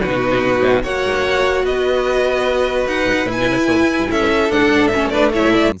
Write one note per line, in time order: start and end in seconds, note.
0.00 0.83 B2
0.00 0.85 D#4
0.00 0.82 F#4
0.00 0.82 B4
0.82 1.63 A#3
0.82 3.28 F#4
0.82 1.64 C#5
0.82 1.65 F#5
1.63 2.86 B3
1.63 4.10 B4
1.63 2.87 D#5
2.86 3.26 D#4
2.86 3.28 F#5
3.26 4.08 E4
3.26 4.50 E4
3.26 4.11 G#5
4.10 4.49 C#4
4.10 5.11 A4
4.10 4.51 E5
4.49 4.90 D4
4.49 4.93 D4
4.49 4.87 F#5
4.87 5.11 C#4
4.87 5.08 E5
4.95 5.72 A3
5.09 5.32 D4
5.09 5.31 B4
5.09 5.29 D5
5.33 5.72 E4
5.33 5.52 C#5
5.33 5.72 E5
5.52 5.72 D5